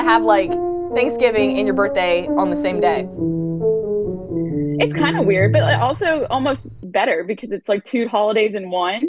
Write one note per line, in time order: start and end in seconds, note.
0.00 0.45 E4
0.47 0.90 F4
0.90 1.35 A#3
1.37 1.80 C4
1.80 2.24 C#4
2.25 2.70 D4
2.71 2.93 G#3
2.93 3.15 F#3
3.17 3.60 E3
3.60 3.82 A3
3.82 4.04 G#3
4.05 4.28 F#3
4.30 4.49 E3
4.49 4.94 D3
4.94 5.39 E3
5.39 5.83 A2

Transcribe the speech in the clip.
of have like Thanksgiving and your birthday on the same day? It's kind of weird, but also almost better because it's like two holidays in one.